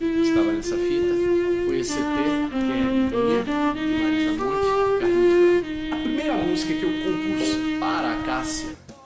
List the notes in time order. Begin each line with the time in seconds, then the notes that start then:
0.00 E4
0.64 F4
1.88 D4
2.51 C4
3.12 A#3
3.46 D4
3.75 D#4
4.38 G4
5.00 F4
5.62 D#4